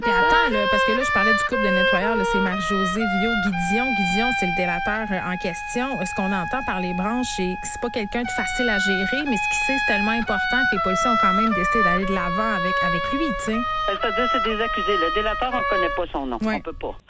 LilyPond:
\new Staff \with { instrumentName = "oboe" } { \time 4/4 \tempo 4 = 120 ais'4 c''4 d''4 c''4 | ais'4 dis''4 f''4 g''4~ | g''2 gis''2~ | gis''1~ |
gis''8 fis''2 gis''4.~ | gis''8 fis''4 e''4. d''4 | cis''2. dis''4 | e''4 dis''2 cis''4 | }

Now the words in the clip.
Puis attends, là, parce que là, je parlais du couple de nettoyeurs, c'est Marie-Josée Vio Guidion. Guidion, c'est le délateur euh, en question. Ce qu'on entend par les branches, c'est que c'est pas quelqu'un de facile à gérer, mais ce qui sait, c'est tellement important que les policiers ont quand même décidé d'aller de l'avant avec, avec lui, tu sais. C'est-à-dire, c'est des accusés. Le délateur, on connaît pas son nom. On peut pas.